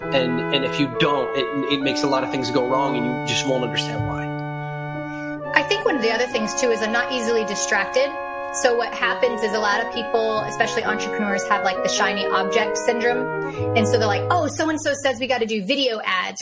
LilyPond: <<
  \new Staff \with { instrumentName = "trumpet" } { \time 4/4 \tempo 4 = 133 b'2 cis''2 | fis''1~ | fis''1 | a''4 gis''2.~ |
gis''1 | ais''2 gis''2 | fis''4. f''8 dis''4. cis''8 | b'4 ais'4 gis'2 | }
  \new Staff \with { instrumentName = "horn" } { \time 4/4 gis'2 a'2~ | a'1~ | a'1 | d''2 cis''2~ |
cis''1~ | cis''2.~ cis''8 b'8 | ais'4 cis''4. b'8 ais'4~ | ais'8 gis'4 g'8 dis'2 | }
  \new Staff \with { instrumentName = "trombone" } { \time 4/4 e'1 | d'1~ | d'1 | fis'2 f'2~ |
f'1 | fis'2. f'4 | cis'4 fis'4. gis'8 dis'4~ | dis'4.~ dis'16 cis'16 b2 | }
  \new Staff \with { instrumentName = "tuba" } { \time 4/4 e2 a2 | d'2 d2~ | d2. d'4 | cis'4 b4 cis'2~ |
cis'1 | fis8 gis8 ais8 b8 cis'4 cis4 | fis4 ais4 b4 g4 | gis4 dis4 gis,2 | }
>>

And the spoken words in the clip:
And and if you don't, it it makes a lot of things go wrong, and you just won't understand why. I think one of the other things too is I'm not easily distracted. So what happens is a lot of people, especially entrepreneurs, have like the shiny object syndrome. And so they're like, oh, so and so says we got to do video ads,